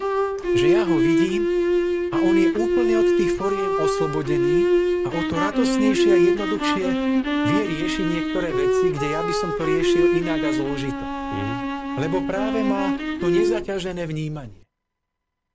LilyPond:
\new Staff \with { instrumentName = "viola" } { \time 4/4 \tempo 4 = 141 g'4 f'4 e'4 f'4~ | f'4 e'4 f'2 | g'2 f'2 | dis'8 d'8 c'4 f'4 dis'8 d'8 |
c'4 d'4 dis'2 | fis'4 gis'4. fis'8 f'4 | dis'4 cis'2.~ | cis'4 c'4 cis'8 dis'8 f'4 | }